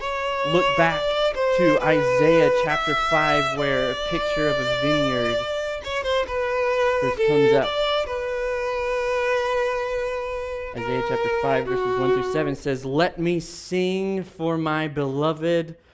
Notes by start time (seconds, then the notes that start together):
0.00 C#5
0.89 D5
1.34 C5
1.79 B4
2.69 E5
3.57 D5
5.84 C#5
6.03 C5
6.27 B4
7.16 A4
7.62 D5
8.06 B4
10.77 A#4
11.65 F#4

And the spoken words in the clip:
look back to Isaiah chapter 5, where a picture of a vineyard verse comes up. Isaiah chapter 5, verses 1 through 7 says, Let me sing for my beloved